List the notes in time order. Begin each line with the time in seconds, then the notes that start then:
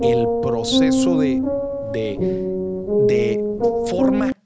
0.00 A#3
0.71 C4
1.43 C#4
2.19 F#3
2.86 G#3
3.60 A#3
3.98 C4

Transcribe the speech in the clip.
el proceso de, de, forma